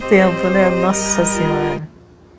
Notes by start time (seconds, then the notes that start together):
0.00 C4 G4 C5 D#5
0.88 G3 A#4
1.34 F4